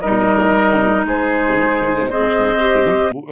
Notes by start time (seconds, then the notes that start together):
0.00 G3 D#4 A#4 D#5
1.05 G#3 G#4 C5
2.09 C4 G#4 C5 D#5
2.59 G4